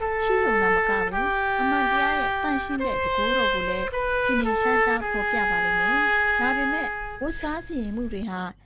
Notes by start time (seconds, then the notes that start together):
0.00 A4
1.11 G4
2.79 C5
3.92 B4
4.44 A4
5.00 G#4